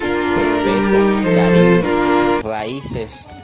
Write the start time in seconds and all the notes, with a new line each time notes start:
0.00 A#3 D4 F4 A#4
0.33 A3
0.61 G3 G4
0.93 D#4
1.22 F3 A4 C5
1.54 F4
1.82 A#3 D4 F4 A#4